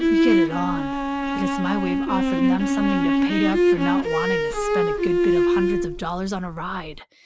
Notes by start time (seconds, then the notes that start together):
0.00 E4
0.50 C#4
2.08 C4
2.59 C#4
3.29 D#4
3.53 F4
3.77 C#4
4.04 A#4
4.53 G#4
4.98 F4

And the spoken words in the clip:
we get it on. But it's my way of offering them something to pay up for not wanting to spend a good bit of hundreds of dollars on a ride.